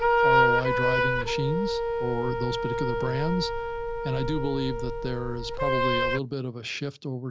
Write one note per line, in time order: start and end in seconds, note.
0.00 0.62 A#4
0.63 1.25 B4
1.25 5.58 A#4
5.58 6.19 C5